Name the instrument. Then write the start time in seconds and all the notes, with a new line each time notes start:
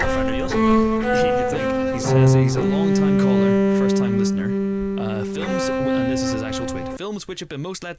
double bass
0.00 C4
0.52 A3
1.03 B3
1.55 C4
2.05 C3
2.59 G3
5.45 C4